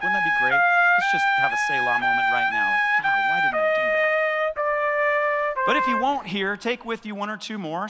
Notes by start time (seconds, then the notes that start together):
0.00 G#5
0.50 F5
1.01 G5
1.50 G#5
2.01 G5
2.51 G#5
3.03 G5
3.52 D#5
4.56 D5
5.56 C5